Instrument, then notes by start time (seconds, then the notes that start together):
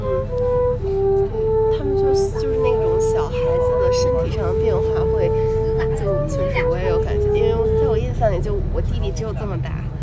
horn
0.00 C5
0.28 B4
0.79 G4
1.30 A4
1.80 G4
2.32 A4
3.29 B4
4.30 A4
6.03 D5
6.29 C#5
6.53 B4
6.81 A4
7.06 G#4
7.55 A4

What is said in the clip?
嗯，对他们就就是那种小孩子的身体上的变化会。就确实我也有感觉，因为在我印象里，就我弟弟只有这么大，